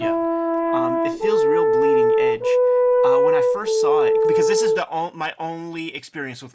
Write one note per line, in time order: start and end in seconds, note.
0.00 1.18 E4
1.20 2.40 A4
2.40 3.60 B4
3.63 4.82 A4